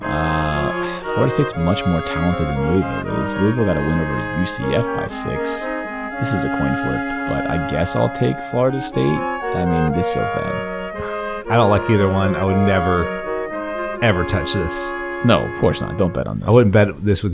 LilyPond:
<<
  \new Staff \with { instrumentName = "flute" } { \time 4/4 \tempo 4 = 118 c''4 cis''4 dis''4 f''4~ | f''2 dis''8 cis''8 c''4~ | c''4 cis''4 dis''2 | f''1~ |
f''4 fis''8 gis''4 fis''4 f''8~ | f''8 dis''2 cis''4.~ | cis''8 f''4 dis''2 cis''8~ | cis''1 | }
  \new Staff \with { instrumentName = "oboe" } { \time 4/4 gis'2 ais'8 c''8 cis''4~ | cis''4. c''8 ais'4 gis'4~ | gis'4. g'8 gis'2~ | gis'1~ |
gis'4. cis''4. c''8 cis''8~ | cis''4. c''4 ais'4. | c''8 cis''2 c''4 gis'8~ | gis'1 | }
  \new Staff \with { instrumentName = "clarinet" } { \time 4/4 dis'4 f'4 fis'4 gis'4~ | gis'4 cis'4 dis'2~ | dis'4 cis'4 c'8 cis'8 dis'8 c'8 | cis'1~ |
cis'4 dis'8 f'4 fis'8 gis'8 ais'8~ | ais'4. gis'4 f'4 fis'8~ | fis'8 gis'4 ais'8 fis'8 dis'8 f'16 fis'16 f'8~ | f'1 | }
  \new Staff \with { instrumentName = "bassoon" } { \time 4/4 gis4 f4 dis4 cis4 | cis'8 c'8 ais8 gis8 g4 gis4~ | gis4 ais4 gis8 ais8 c'8 gis8 | cis'2 cis2~ |
cis2 c'8 ais4. | gis8 fis4 gis4 ais8 gis8 fis8 | f8 dis8 cis8 fis8 dis8 gis4 cis8~ | cis1 | }
>>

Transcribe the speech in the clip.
Uh, Florida State's much more talented than Louisville is. Louisville got a win over UCF by six. This is a coin flip, but I guess I'll take Florida State. I mean, this feels bad. I don't like either one. I would never, ever touch this. No, of course not. Don't bet on this. I wouldn't bet this with